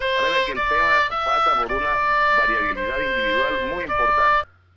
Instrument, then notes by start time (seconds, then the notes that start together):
oboe
0.00 C5
0.55 D5
1.10 E5
1.68 D5
2.75 C5
3.88 D5